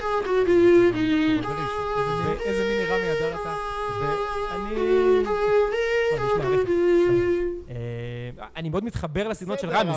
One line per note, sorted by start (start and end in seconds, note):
0.00 0.24 G#4
0.25 0.45 F#4
0.45 0.93 F4
0.93 1.40 D#4
1.43 2.38 G#4
2.39 3.33 A#4
3.33 4.76 G#4
4.76 5.24 F#4
5.25 5.72 G#4
5.72 6.18 A#4
6.18 6.41 G#4
6.43 6.66 F#4
6.66 7.61 F4